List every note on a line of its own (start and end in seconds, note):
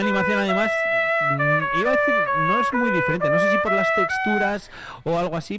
0.00 0.45 B4
0.47 1.38 E5
1.38 1.60 D5
1.60 1.83 C#5
1.84 2.26 D5
2.26 2.71 C#5
2.73 3.18 B4
3.20 3.65 D5
3.65 4.08 E5
4.08 4.54 F#5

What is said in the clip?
animación además, mm, iba a decir, no es muy diferente. No sé si por las texturas o algo así,